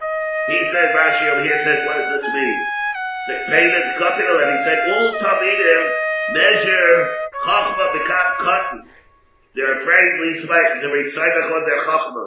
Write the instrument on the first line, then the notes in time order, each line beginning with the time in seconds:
trumpet
0.00 D#5
0.72 F5
1.46 F#5
2.21 G#5
2.94 F#5
4.40 F5
5.12 D#5
7.32 C#5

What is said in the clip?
He said Rashi over here says, what does this mean? It's like painted capital, and he said all Tamidim measure Chachma Bekat Cotton. They're afraid least like to recite on their Chachma.